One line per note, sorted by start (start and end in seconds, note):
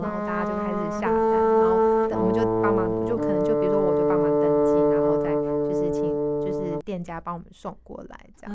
0.00 1.03 G#3
1.03 2.08 A3
2.10 3.15 A2
3.15 6.81 D3